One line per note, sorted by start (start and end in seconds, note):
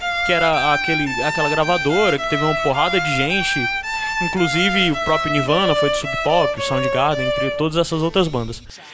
0.00 0.52 F5
0.52 1.06 G5
1.06 1.61 A5
1.62 1.89 G5
1.89 2.16 F5
2.17 2.72 E5
2.73 3.29 F5
3.29 3.82 G5
3.82 4.36 A5
4.36 4.91 F5
4.93 5.47 E5
5.47 6.03 D5
6.03 6.28 E5
6.28 6.56 D5
6.56 7.10 C#5
7.10 7.65 D5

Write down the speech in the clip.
que era aquele, aquela gravadora que teve uma porrada de gente, inclusive o próprio Nirvana foi do Sub Pop, Soundgarden, entre todas essas outras bandas.